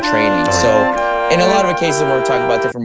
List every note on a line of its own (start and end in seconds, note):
0.00 0.47 D4
0.00 1.82 F4
0.00 1.83 D5
0.00 0.93 A5
0.47 0.93 C4
0.95 1.39 A#3
0.95 2.72 G5
1.39 1.61 A3
1.61 2.72 A#3
1.83 2.72 E4
1.83 2.72 G4